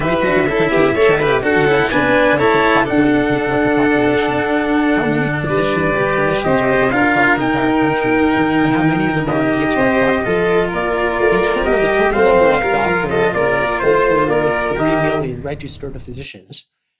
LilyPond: <<
  \new Staff \with { instrumentName = "trumpet" } { \time 4/4 \tempo 4 = 126 e''2. fis''4 | gis''4 a''4 fis''2~ | fis''2.~ fis''8 d''8~ | d''4. dis''4 f''4 g''8~ |
g''2.~ g''8 dis''8~ | dis''2~ dis''8 d''4.~ | d''8 dis''4 f''2 dis''8 | d''4 c''4 d''4 dis''4 | }
  \new Staff \with { instrumentName = "violin" } { \time 4/4 b'4 a'8 g'8 cis''8 b'8 a'4 | b'4 cis''4 a'2~ | a'2.~ a'8 b'8~ | b'4. c''4 ais'4.~ |
ais'1~ | ais'8 c''4 a'4 ais'4.~ | ais'4. c''4 ais'4 a'8 | ais'4 c''4 ais'2 | }
  \new Staff \with { instrumentName = "cello" } { \time 4/4 g'8 fis'8 e'4 a'8 g'8 fis'8 e'8 | d'4 e'4 d'2~ | d'1~ | d'8 g'2 f'4 dis'8~ |
dis'2.~ dis'8 g'8~ | g'4. f'2~ f'8~ | f'8 g'4 c'4 f'4.~ | f'2. g'4 | }
  \new Staff \with { instrumentName = "tuba" } { \time 4/4 e'8 d'8 cis'8 b8 a4 d'8 cis'8 | b4 a4 d'2~ | d'2~ d'8 d4 g8~ | g4. c'4 d'4 dis'8~ |
dis'4. dis2 dis'8~ | dis'8 c'4 f4 ais4 a8~ | a8 g4 a4 g8 f4 | ais4 a4 ais4 dis4 | }
>>